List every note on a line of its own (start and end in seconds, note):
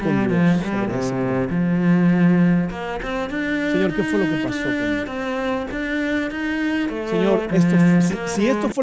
0.00 0.29 G3
0.29 0.59 F3
0.64 0.88 G3
0.88 1.48 C3
1.49 2.69 F3
2.70 3.00 A#3
3.02 3.29 C4
3.29 3.89 D4
3.89 4.48 D#4
4.48 5.06 D4
5.06 5.66 C4
5.71 6.30 D4
6.30 6.88 D#4
6.88 7.48 A3
7.50 8.10 F3
8.13 8.38 A#3
8.38 8.68 G#3